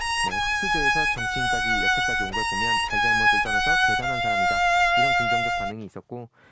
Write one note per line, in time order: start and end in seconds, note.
0.00 0.29 A#5
0.30 1.16 G#5
1.17 2.31 F#5
2.31 2.89 A#5
2.90 3.45 G#5
3.45 4.02 F#5
4.02 5.72 F5